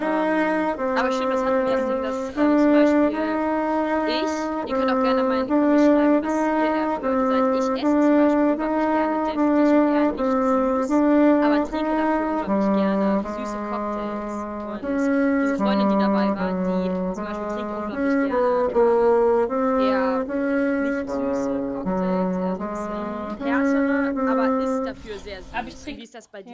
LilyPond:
\new Staff \with { instrumentName = "bassoon" } { \time 4/4 \tempo 4 = 77 dis'4 c'2 d'4 | dis'2 c'4 d'4 | dis'4 c'4 d'4 dis'4 | d'4 c'4 d'4 dis'4 |
g4 gis2 cis'4 | g4 fis4 gis4 cis'8 b8 | ais4 c'4 cis'4 cis4 | fis4 gis4 cis'4 c'4 | }